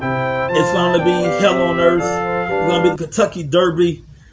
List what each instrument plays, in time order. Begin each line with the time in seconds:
0.00 tuba C3, trombone E4, horn C5, trumpet G5
0.48 tuba F3, trombone F4, trumpet A5
0.75 trombone E4
0.97 tuba B3, trombone D4, horn D5, trumpet G5
1.22 trombone G4, trumpet F5
1.47 tuba C4, horn C5, trumpet E5
1.70 horn E5
1.97 tuba F3, trombone A4, horn D5, trumpet F5
2.23 horn C5
2.47 tuba G3, trombone D4, horn B4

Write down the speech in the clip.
It's going to be hell on earth. It's going to be the Kentucky Derby